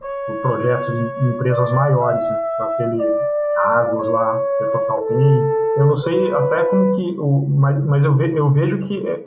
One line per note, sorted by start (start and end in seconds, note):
0.01 1.49 C#5
1.49 1.99 D5
2.00 2.99 E5
2.99 3.99 D5
3.99 4.97 C#5
4.97 5.97 A4
6.01 7.01 B4